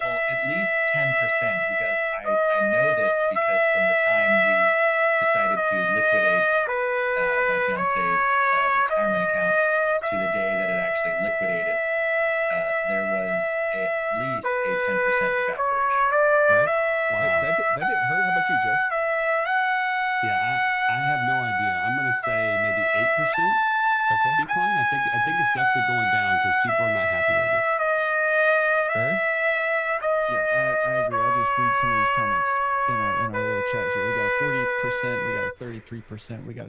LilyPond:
\new Staff \with { instrumentName = "trumpet" } { \time 4/4 \tempo 4 = 54 e''2 dis''4 e''4~ | e''4 dis''4 b'4 cis''4 | dis''4 e''2.~ | e''4 b'4 cis''8 d''8 e''4 |
fis''4 e''8 fis''2~ fis''8 | e''4 a''4 gis''4 fis''4 | e''4 dis''4 e''4 dis''4 | cis''2 b'2 | }